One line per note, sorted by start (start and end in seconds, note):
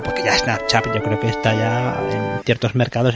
0.00 0.51 B3
0.00 0.48 D4
0.00 0.52 B4
0.00 0.50 G5
0.51 0.98 C#4
0.51 0.99 E4
0.51 1.48 A4
0.51 1.00 E5
0.98 1.45 D4
0.98 2.42 D4
0.98 1.92 F#5
1.45 1.94 B3
1.45 2.42 B4
1.92 2.42 G3
1.92 2.41 G5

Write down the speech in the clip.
Porque ya Snapchat yo creo que está ya en ciertos mercados.